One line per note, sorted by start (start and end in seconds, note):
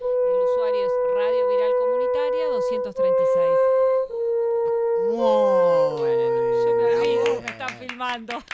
0.00 2.95 B4
2.95 4.06 C5
4.09 5.18 A#4
5.18 5.90 C5
5.90 7.38 A#4